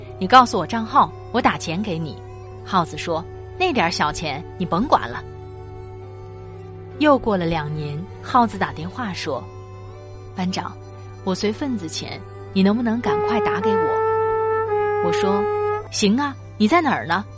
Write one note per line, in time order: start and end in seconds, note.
0.00 13.02 F#4
13.03 13.60 G#4
13.61 14.68 A4
14.68 15.81 G#4